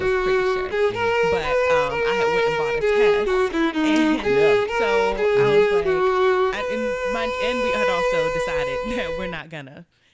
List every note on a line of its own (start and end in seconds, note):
0.00 0.69 F#4
0.71 0.94 G#4
0.94 1.40 A#4
1.43 1.89 B4
1.89 2.80 A#4
2.80 3.26 G#4
3.26 3.50 F#4
3.52 3.73 E4
3.73 4.20 D#4
4.23 4.67 G#4
4.67 5.14 A#4
5.17 5.85 G#4
5.85 6.54 F#4
6.54 9.35 B4